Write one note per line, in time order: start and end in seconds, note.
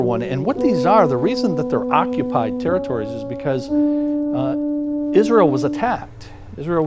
0.00 0.53 F#3
0.56 2.67 B3
2.67 3.68 C#4
3.68 5.78 D4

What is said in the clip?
one. And what these are, the reason that they're occupied territories is because uh, Israel was attacked. Israel